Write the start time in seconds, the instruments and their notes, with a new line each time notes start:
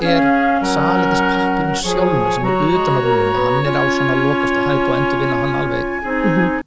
0.00 clarinet C#4, bassoon C#4, oboe G#4, flute F5
0.60 bassoon F#3, oboe A#4, flute F#5
1.82 bassoon F3, clarinet G#4, oboe C#5, flute G#5
2.41 bassoon F#3, clarinet F#4, flute A#5
2.72 bassoon G#3
3.01 bassoon A#3
3.33 bassoon B3
3.62 bassoon C#4, clarinet F4, flute G#5
6.02 bassoon C4, clarinet D#4, oboe G#4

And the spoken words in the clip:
er saletnis pappirinn sjálfur sem er utan á rúlinni hann er á svona lokast hann er búið að endur vinna hann alveg Mm